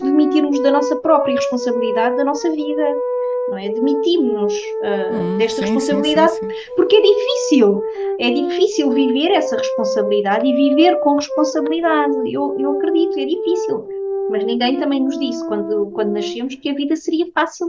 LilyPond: \new Staff \with { instrumentName = "horn" } { \time 4/4 \tempo 4 = 117 fis'4 b'4 cis''4 b'4~ | b'8 ais'8 b'2 a'4 | gis'4 a'2.~ | a'4 b'2 a'8 g'8 |
f'4 a'4 c''2 | d''2 c''8 ais'8 a'4 | g'2 a'4 g'4~ | g'8 f'8 e'2 f'4 | }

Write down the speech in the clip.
demitirmos da nossa própria responsabilidade da nossa vida não é? Demitimos-nos uh, hum, desta sim, responsabilidade sim, sim, porque é difícil, é difícil viver essa responsabilidade e viver com responsabilidade. Eu, eu acredito, é difícil. Mas ninguém também nos disse quando, quando nascemos que a vida seria fácil,